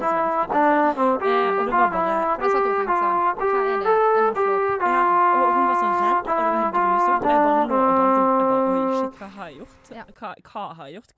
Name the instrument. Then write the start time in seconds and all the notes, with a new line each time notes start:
trombone
0.00 E4
0.53 D4
0.95 C4
1.20 G4
1.71 F4
1.91 E4
2.40 G4
2.87 F4
3.40 G4
3.84 A4
4.35 G4
4.80 F4
6.26 E4
6.73 F4
7.23 D4
7.68 C4